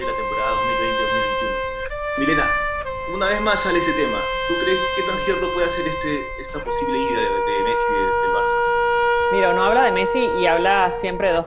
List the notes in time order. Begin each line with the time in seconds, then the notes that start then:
0.00 C5
1.89 D5
2.84 C5
6.65 A#4